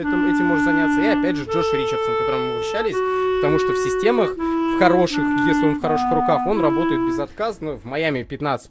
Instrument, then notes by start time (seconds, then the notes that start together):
clarinet
0.00 D4
1.45 A4
2.90 F#4
4.35 E4
5.09 D4
5.79 B3
6.51 E4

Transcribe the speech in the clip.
этим, этим может заняться, и опять же Джош Ричардсон, к которому мы общались, потому что в системах, в хороших, если он в хороших руках, он работает безотказно. В Майами 15